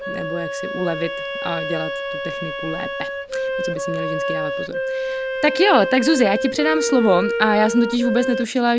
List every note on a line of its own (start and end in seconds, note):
0.00 3.28 C#5
3.28 3.75 C5
3.75 4.69 C#5
4.70 6.55 C5
6.55 7.96 A#4
7.98 8.44 C5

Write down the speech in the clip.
nebo jak si ulevit a dělat tu techniku lépe. Na co by si měli ženský dávat pozor. Tak jo, tak Zuzi, já ti předám slovo a já jsem totiž vůbec netušila,